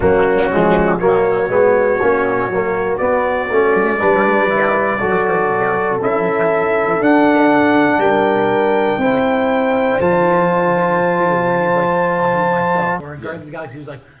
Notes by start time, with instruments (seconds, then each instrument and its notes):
0.00 tuba F#3, trombone A#3, horn C#4, trumpet F#4
0.50 tuba F3, trombone G#3
0.99 tuba F#3, trombone A#3, horn F#4, trumpet C#5
1.49 tuba G#3, trombone B3
2.01 tuba A#3, trombone C#4
2.49 tuba F#3, trombone A#3
2.97 trombone B3, tuba B3, trumpet D5
3.50 tuba A3, trombone C#4
3.99 tuba G3, trombone D4, horn B4
4.49 trombone E4
4.99 tuba F#3, trombone F#4, horn A4
6.01 tuba C#4, trombone E4, trumpet E5
7.00 tuba D4, trombone D4, trumpet F#5
7.98 tuba G3, horn A#4, trumpet G5
8.97 tuba C4, trombone E4, horn C5
10.00 tuba F3, trombone F4, trumpet A5